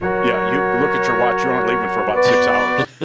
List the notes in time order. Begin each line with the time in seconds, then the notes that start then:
0.00 F#3 F#4 A#4 C#5
2.13 B3 B4 D5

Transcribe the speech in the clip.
Yeah, you look at your watch. You aren't leaving for about six hours.